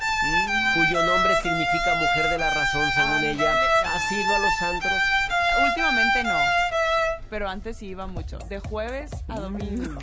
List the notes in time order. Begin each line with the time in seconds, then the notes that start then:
0.00 A5
0.47 G5
0.94 E5
1.44 F5
2.38 G5
3.38 E5
3.84 A5
4.80 G5
5.29 F5
5.77 G5
6.24 F5
6.71 E5